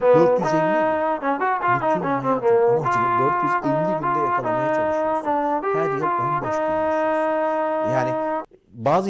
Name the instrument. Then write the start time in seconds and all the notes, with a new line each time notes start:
trombone
0.01 B3
0.44 D#4
1.21 C#4
1.40 F#4
1.61 F4
1.80 D#4
2.02 C#4
2.22 C4
2.41 A#3
2.84 F4
3.62 D#4
4.02 F4
4.43 D#4
5.23 D4
5.62 G4
6.02 F4
6.43 D#4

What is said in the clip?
450 gün. Bütün hayatın amacını 450 günde yakalamaya çalışıyorsun. Her yıl 15 gün yaşıyorsun. Yani bazı